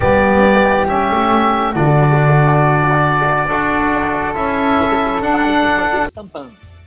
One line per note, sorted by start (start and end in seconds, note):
0.00 1.10 G3
0.00 0.87 B3
0.00 1.72 G4
0.00 0.87 D5
0.87 1.74 C#4
0.87 1.74 E5
1.10 1.75 A3
1.72 3.47 D3
1.72 3.48 D4
1.72 3.45 F#4
1.72 4.34 D5
3.47 4.34 D4
3.47 4.34 F#4
3.47 6.09 A4
4.34 5.22 C#4
4.34 5.21 E4
4.34 5.21 E5
5.21 6.08 D4
5.21 6.09 D4
5.21 6.09 F#5